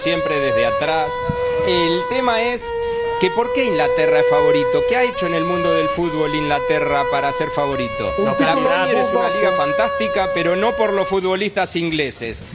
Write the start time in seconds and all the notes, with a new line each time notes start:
0.00 C#5
0.83 B4
2.60 A#4
3.43 B4
5.13 C#5
6.02 B4
7.72 C#5